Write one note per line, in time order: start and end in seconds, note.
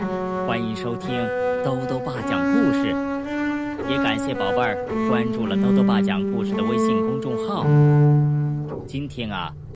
0.00 1.08 F#3
1.08 2.17 B3
2.19 3.24 C#4
3.24 3.79 D4
3.81 4.33 C#4
4.33 4.88 B3
4.90 5.44 A3
5.44 6.53 G3
6.53 7.62 A3
7.62 8.71 D3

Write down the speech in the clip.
欢迎收听兜兜爸讲故事，也感谢宝贝儿关注了兜兜爸讲故事的微信公众号。今天啊，